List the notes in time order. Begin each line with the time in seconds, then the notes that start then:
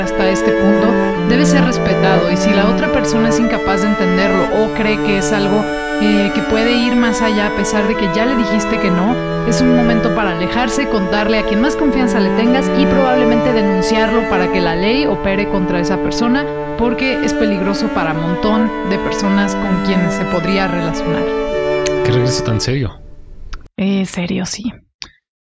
0.00 A3 E4 A4 C#5
0.57 G3
1.15 F3 D4 D5
1.68 E3 A3 G4
2.26 F#3 D4 A4
2.86 D3
3.40 A3 E5
3.97 C#4
4.50 D3 D4 F#5
5.68 D4
6.26 C#4
6.78 B3 B4
7.36 A3
7.93 G#3 E4 E5
9.06 E3 G#4 D5
10.18 A3 A4 C#5
11.88 G3
12.44 F#3 D4 D5
13.04 D3
13.59 A3 E5
14.16 C#4
14.72 D3 D4 F#5
16.99 D4
17.53 C#4
18.13 B3 B4
18.66 A3
19.23 G3 E5
20.39 A3 C#4 A4
20.94 D5
21.51 D3 F#4